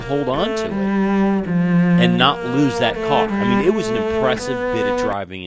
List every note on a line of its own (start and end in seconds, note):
0.00 0.33 A#3
0.36 0.70 A3
0.70 1.43 G3
1.46 2.19 F3
2.23 2.94 A#3
2.94 3.29 A3
3.29 3.64 G3
3.64 4.37 A3
4.38 5.11 B3